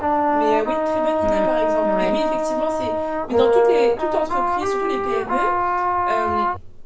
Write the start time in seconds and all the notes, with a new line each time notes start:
0.00 D4
0.64 D#4
3.30 A#3
3.97 D#4
4.29 F4
4.61 G4
5.28 F4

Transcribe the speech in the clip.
Mais euh, oui, très bonne idée Ouais. par exemple. Ouais. Mais oui, effectivement, c'est. Mais dans toutes les toute entreprise, surtout les PME, euh,